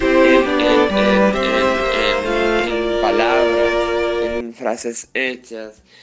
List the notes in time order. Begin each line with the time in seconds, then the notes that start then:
0.00 C4 E4 G4 C5
0.44 B3 D4 D5
0.67 A4
0.89 G3 G4 B4
1.32 C4 C5 E5
1.80 A#3
2.23 A3 F4 F5
2.63 A#3 A#4 D5